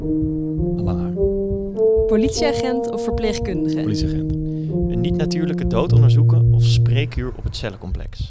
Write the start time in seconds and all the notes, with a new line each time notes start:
0.00 D#3
0.58 F3
1.15 G3
1.74 A3
2.36 A#3
3.50 D#3
4.71 F3
5.87 A#2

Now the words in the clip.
Lang haar. Politieagent of verpleegkundige? Politieagent. Een niet-natuurlijke dood onderzoeken of spreekuur op het cellencomplex?